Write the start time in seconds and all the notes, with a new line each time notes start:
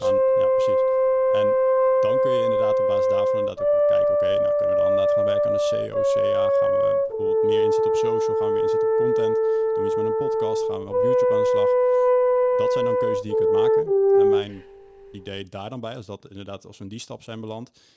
0.00 C5
3.57 D5
5.91 C#5
7.10 A4
10.90 B4
13.29 A4
13.86 G4